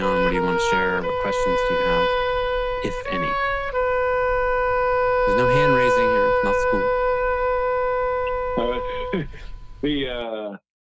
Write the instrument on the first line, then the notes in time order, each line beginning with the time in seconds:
oboe
0.00 B4
0.33 A#4
1.02 B4
3.04 C#5
3.73 B4